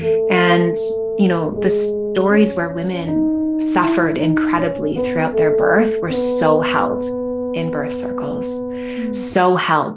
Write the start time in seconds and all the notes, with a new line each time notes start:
0.00 A3
1.54 G#3
2.29 C#4
3.06 D#4
3.81 E4
4.17 D#4
4.56 C#4
4.95 B3
5.32 A3
6.08 B3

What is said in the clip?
and you know the stories where women suffered incredibly throughout their birth were so held in birth circles Mm. so held.